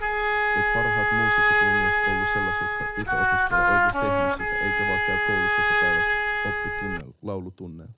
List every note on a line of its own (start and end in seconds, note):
0.00 3.04 G#4
3.06 3.49 F#4
3.50 3.92 F4
3.92 4.36 C#4
4.39 7.00 G#4